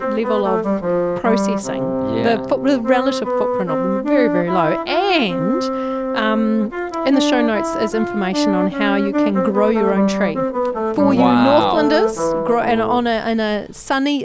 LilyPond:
\new Staff \with { instrumentName = "bassoon" } { \time 4/4 \tempo 4 = 148 c'8 b8 a8 g8 f4 g4 | c2. c'4 | b4 c'4 d'4 e'4 | f'4 c'2.~ |
c'8 f'8 e'8 d'4 e'4 f'8~ | f'8 d'4 cis'4 d'8 c'8 b8 | a8 g4 c'8 b8 a8 g8 fis8 | gis8 e8 a4 e4 a,4 | }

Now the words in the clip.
level of processing, Yeah. the, foot, the relative footprint of them are very, very low. And um, in the show notes is information on how you can grow your own tree. For you Northlanders, grow and on a in a sunny,